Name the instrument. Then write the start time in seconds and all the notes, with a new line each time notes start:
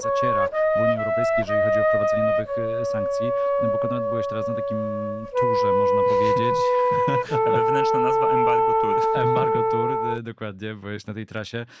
saxophone
0.00 C#5
0.51 D#5
0.96 E5
1.46 D#5
2.43 C#5
5.32 B4
7.28 A4